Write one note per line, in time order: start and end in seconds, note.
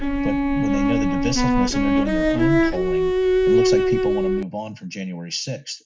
0.00 1.35 C#4
1.35 1.69 B3
1.73 2.06 C#4
2.06 2.38 D#4
2.38 2.72 E4
2.73 4.43 F#4